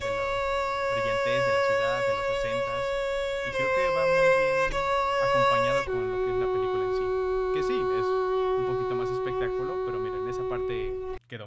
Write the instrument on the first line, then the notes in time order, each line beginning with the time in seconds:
violin
0.00 C#5
3.53 C5
4.72 C#5
5.87 F#4